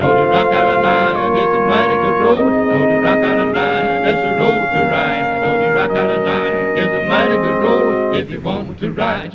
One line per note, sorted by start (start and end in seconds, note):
0.00 1.20 A3
0.00 2.36 F4
0.00 1.17 C5
0.00 1.15 F5
1.15 2.37 A#3
1.15 2.35 A#4
1.15 2.32 C#5
2.36 3.52 C4
2.36 3.53 D#4
2.36 4.72 G#4
2.36 3.53 D#5
3.52 4.70 C#4
3.52 7.04 C#4
3.52 5.88 F5
4.71 5.88 A#3
4.71 7.07 A#4
5.88 7.06 F#3
5.88 8.24 D#5
7.04 8.23 G#3
7.04 8.21 C4
7.04 7.65 G#4
7.65 8.24 F#4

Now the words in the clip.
Oh, on the Rock Island Line is a mighty good road. Oh, on the Rock Island Line, that's a road to ride. Oh, on the Rock Island Line is a mighty good road. If you want to ride,